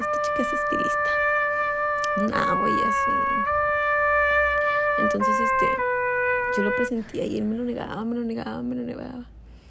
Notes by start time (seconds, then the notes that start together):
0.00 D5
2.31 C#5
3.46 D5
5.19 C5
5.77 B4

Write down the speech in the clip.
Esta chica es estilista. Una y así. Entonces, este, yo lo presentía y él me lo negaba, me lo negaba, me lo negaba.